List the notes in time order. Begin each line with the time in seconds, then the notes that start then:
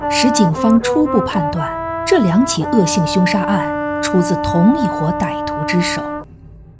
0.00 D4
0.54 C4
0.80 B3
1.04 C4
1.31 D4
1.55 E4
2.62 D4